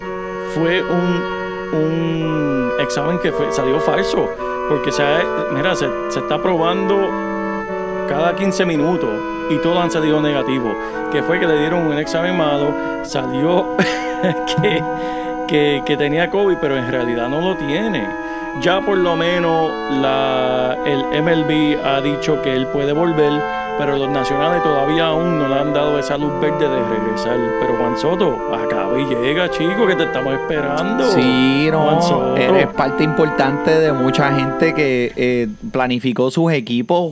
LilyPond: <<
  \new Staff \with { instrumentName = "flute" } { \time 4/4 \tempo 4 = 55 cis''2 d''4 e''4 | d''2 cis''4 d''4 | b'4 cis''4 b'4 e''4 | fis''2. gis''4~ |
gis''2 fis''2 | e''4 fis''4 g''4 e''4 | d''4 c''4 d''4 c''8 ais'8 | a'4 ais'4 a'4 g'4 | }
  \new Staff \with { instrumentName = "oboe" } { \time 4/4 ais'2 b'4 cis''4 | b'2 a'2 | b'4. a'16 gis'16 fis'4 gis'8 ais'8 | b'1~ |
b'4 cis''2 b'4~ | b'4 c''4 d''4 c''8 b'8 | a'2. g'4 | f'4. e'8 f'4 e'4 | }
  \new Staff \with { instrumentName = "clarinet" } { \time 4/4 fis'2. g'4 | fis'4 f'4 e'4 fis'4 | e'2 dis'4 e'4 | dis'2. e'4~ |
e'2. dis'4 | g'4 a'4 g'2 | f'4 e'4 f'4 g'4 | c'4 ais4 c'8 d'8 e'4 | }
  \new Staff \with { instrumentName = "bassoon" } { \time 4/4 fis2 b4 ais4 | b8 a8 gis4 a8 g8 fis4 | gis4 a2 cis'4 | b2. e'4 |
dis'4 cis'4 a4 b4 | e4 a4 b4 c'4 | f8 g8 a4 d4 e4 | f4 g4 a8 b8 c'4 | }
>>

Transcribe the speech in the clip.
fue un, un examen que fue, salió falso. Porque se, mira, se, se está probando cada 15 minutos y todos han salido negativos. Que fue que le dieron un examen malo, salió que, que, que tenía COVID, pero en realidad no lo tiene. Ya por lo menos la, el MLB ha dicho que él puede volver, pero los nacionales todavía aún no le han dado esa luz verde de regresar. Pero Juan Soto, acaba y llega, chico, que te estamos esperando. Sí, Juan no, Soto. eres parte importante de mucha gente que eh, planificó sus equipos.